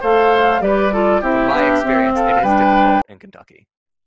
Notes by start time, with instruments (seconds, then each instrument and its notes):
0.00 bassoon A3, clarinet A4, oboe C5, flute F5
0.60 bassoon G3, clarinet G4, oboe B4, flute D5
0.92 clarinet F4, oboe A4
1.20 bassoon C4, clarinet E4, oboe G4, flute E5
1.51 bassoon B3, clarinet D4
1.82 clarinet C4, bassoon C4
2.13 oboe A4, flute F5
2.41 bassoon G3, clarinet D4, oboe B4, flute G5